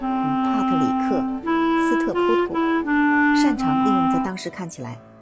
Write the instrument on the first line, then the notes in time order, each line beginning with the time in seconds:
clarinet
0.00 C4
1.43 E4
2.11 F4
2.51 E4
2.84 D4
3.55 C4